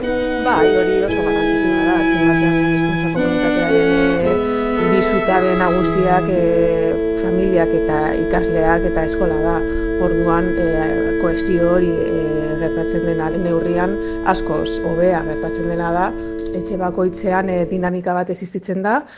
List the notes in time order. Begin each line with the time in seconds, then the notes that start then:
0.00 B3 D#4 B4 F#5
0.55 A3
1.07 G#3 E4 G#5
1.61 F#3
2.13 E3
3.15 B3 D4 F#5
3.66 A3 C#4
4.20 G#3 B3 E5
4.74 A4
5.26 F#3 E4 G#4
5.78 E3
6.32 A3 A4 C#5